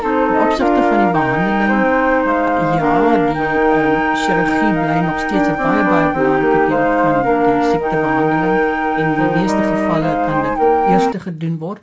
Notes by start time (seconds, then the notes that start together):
0.00 C4 D#4 A4 C5
0.31 D#5
0.55 D4 F4 A#4 F5
1.12 D#4 G5
1.68 C4 C5
2.25 G#3 F5
2.77 A#3 D4 A#4
3.34 D#3 D#4 G5
4.46 D#4
4.75 F5
5.01 G5
5.30 D4
5.57 C4 D4 D5
5.83 B3
6.12 C4 D#4 G4
6.41 A#3
6.69 G#3 C5 F5
7.22 A#3 D4 A#4
7.78 D#3 D#4 G5
9.17 F3
9.45 G3 D#5
10.00 G#3 C5 F5
10.31 G5
10.41 G#5
10.55 A#3 A#4 G5
10.87 C4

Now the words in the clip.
Ten opsigte van die behandeling ja, die ehm um, chirurgie bly nog steeds 'n baie baie belangrike deel van die siektebehandeling en in die meeste gevalle kan dit eers gedoen word.